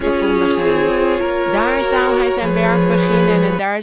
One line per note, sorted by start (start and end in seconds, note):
0.00 0.58 C#4
0.00 1.79 F4
0.00 1.20 G#4
0.00 3.59 C#5
0.58 1.18 C4
1.20 2.41 A#3
1.20 2.40 A#4
1.79 2.39 F#4
2.41 3.59 F3
2.41 3.59 G#4
2.41 3.59 B4